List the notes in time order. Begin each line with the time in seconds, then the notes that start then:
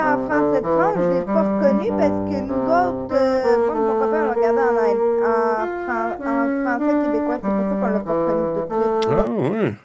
0.00 C3
0.29 D3
0.62 E3
0.94 F3
1.25 G3
1.85 G2
2.47 C3
3.08 C4
3.42 A#3
3.71 A3
4.33 A#3
5.56 F4
6.18 C#4
6.77 D4
7.42 G3
8.05 E3
8.69 A3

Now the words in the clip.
en français de France, je l'ai pas reconnu parce que nous autres, euh, moi et mon copain, on l'a regardé en, en, fran- en français québécois. C'est pour ça qu'on l'a pas reconnu tout de suite. Ah ouais,